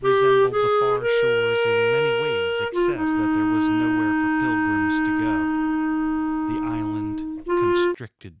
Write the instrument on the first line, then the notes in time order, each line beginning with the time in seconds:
clarinet
0.02 G4
0.50 G#4
1.01 A#4
2.72 F4
2.94 D#4
7.46 F4